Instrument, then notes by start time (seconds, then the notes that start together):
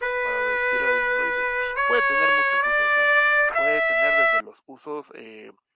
trumpet
0.01 B4
1.76 C#5
2.62 D5
3.54 E5